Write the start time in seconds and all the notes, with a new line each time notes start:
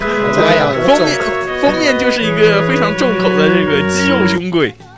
0.00 G#3 G#4 B4 E5
0.71 A#3 F#4 C#5
1.45 B3 D#5
1.85 B4
2.19 E3 G#4 C#5
2.93 F#3 F#4
3.66 F#2 A#4
4.04 E4